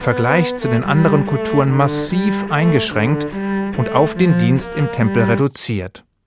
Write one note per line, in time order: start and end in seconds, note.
0.00 0.60 B3
0.60 0.81 A3
0.84 1.26 G3
1.26 1.68 A3
1.68 2.09 D3
2.09 2.48 G3
2.48 2.90 A3
2.90 3.31 D3
3.31 3.73 G3
3.76 4.15 A3
4.15 4.56 F3
4.60 5.00 A#3
5.00 5.41 G3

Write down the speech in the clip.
Vergleich zu den anderen Kulturen massiv eingeschränkt und auf den Dienst im Tempel reduziert.